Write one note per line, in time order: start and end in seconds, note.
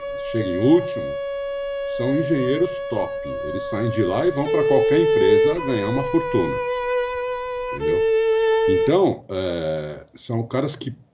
0.00 4.44 C#5
4.44 5.56 A4
5.57 7.79 B4
7.79 8.90 A4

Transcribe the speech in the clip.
chega em último, são engenheiros top. Eles saem de lá e vão para qualquer empresa ganhar uma fortuna. Entendeu? Então, é, são caras que,